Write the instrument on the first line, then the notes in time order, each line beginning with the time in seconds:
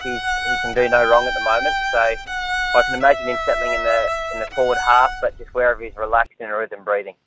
violin
0.00 F#5
0.76 G5
2.26 F#5
3.00 E5
4.50 F#5